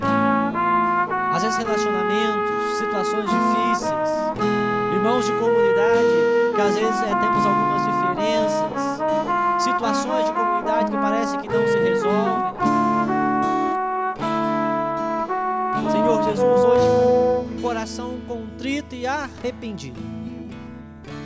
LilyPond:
\new Staff \with { instrumentName = "trombone" } { \time 4/4 \tempo 4 = 110 cis'4 f'4 fis'4 gis'4~ | gis'2 f'4 dis'4 | gis'2 ais'2 | gis'8 fis'8 f'2 dis'4 |
cis'8 dis'8 f'4 cis'8 dis'8 f'8 dis'8 | cis'4 ais'4 gis'8 fis'8 f'4 | fis'2 e'2 | fis'4 dis'4 b2 | }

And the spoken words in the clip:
Às vezes, relacionamentos, situações difíceis, irmãos de comunidade, que às vezes é, temos algumas diferenças, situações de comunidade que parece que não se resolvem. Senhor Jesus, hoje com o coração contrito e arrependido.